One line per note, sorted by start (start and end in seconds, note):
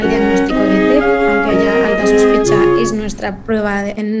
0.00 0.50 F#3
0.00 0.50 C#4
0.00 0.50 A#4
0.00 0.49 F#5
0.49 0.99 C4
0.49 0.98 D#4
0.49 1.50 G#4
0.49 0.98 D#5
0.99 1.47 C#4
0.99 1.73 C#4
0.99 1.47 F5
1.47 1.99 F#3
1.47 1.97 A#4
1.47 2.45 D#5
1.73 1.84 C4
1.84 1.96 A#3
1.97 2.46 G#3
1.97 2.44 C4
1.97 2.95 G#4
2.44 2.94 C#3
2.44 2.93 F4
2.44 2.96 C#5